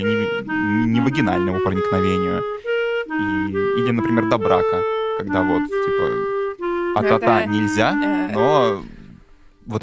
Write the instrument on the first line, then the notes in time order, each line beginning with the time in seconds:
clarinet
0.00 A#4
0.45 D#4
0.89 C#4
1.09 D#4
1.31 F4
1.50 F#4
1.72 G#4
2.63 A#4
3.06 D#4
3.51 G4
3.94 E4
4.37 A4
5.25 D4
5.68 G4
6.58 F4
6.99 G4
7.21 F4
7.43 D#4
7.86 D4
8.34 G4